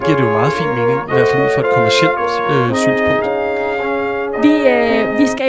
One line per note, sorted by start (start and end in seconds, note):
0.00 0.51 C#4
0.00 1.06 F4
0.00 0.55 G#4
0.00 1.07 C#5
0.55 1.09 A#3
0.55 1.09 A#4
1.07 2.17 A3
1.07 1.62 F#4
1.07 1.35 C5
1.07 1.61 D#5
1.35 1.62 C#5
1.62 2.70 F4
1.62 2.16 C5
1.62 2.16 F5
2.16 2.67 A#3
2.16 2.69 A#4
2.16 2.70 C#5
2.67 3.21 C4
2.67 3.78 D#4
2.67 5.39 G#4
2.67 3.21 D#5
3.21 4.84 C#4
3.21 4.30 F5
3.80 4.34 C#4
4.32 5.39 D#4
4.32 5.39 D#5
4.88 5.39 C4